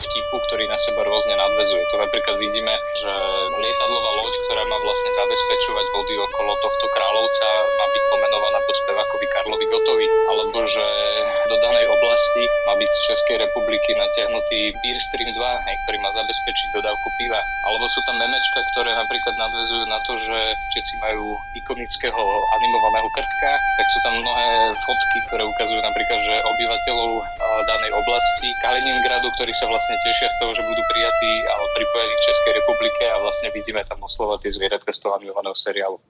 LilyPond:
\new Staff \with { instrumentName = "violin" } { \time 4/4 \tempo 4 = 57 d''2. cis''4 | b'2 cis''2~ | cis''4 a'4 d''2~ | d''2 g''2~ |
g''1~ | g''4 a''4 g''4 a''8 g''8 | f''2 e''8 f''8 g''4 | f''4 e''4 d''2 | }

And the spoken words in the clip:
vtipu, ktorý na seba rôzne nadvezuje. To napríklad vidíme, že lietadlová loď, ktorá má vlastne zabezpečovať vody okolo tohto kráľovca, má byť pomenovaná po spevákovi Karlovi Gotovi. Alebo že do danej oblasti má byť z Českej republiky natiahnutý Beer Stream 2, hej, ktorý má zabezpečiť dodávku piva. Alebo sú tam memečka, ktoré napríklad nadvezujú na to, že Česi majú ikonického animovaného krtka, tak sú tam mnohé fotky, ktoré ukazujú napríklad, že obyvateľov danej oblasti Kaliningradu, ktorí sa vlastne tešia z toho, že budú prijatí a pripojení k Českej republike a vlastne vidíme tam oslovať tie zvieratka z toho animovaného seriálu.